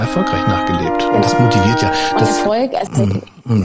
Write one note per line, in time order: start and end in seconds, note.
0.00 0.85 C4
0.00 0.81 D#4
0.00 0.81 D#5
0.00 0.84 G#5
0.81 1.67 D4
0.81 1.65 F4
0.81 2.48 A#4
0.81 1.65 F5
1.65 2.09 D#4
1.65 2.48 G5
2.09 2.49 D4
2.09 2.49 F4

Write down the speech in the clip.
erfolgreich nachgelebt. Genau. Und das motiviert ja. Und das, Erfolg, also, mm, mm.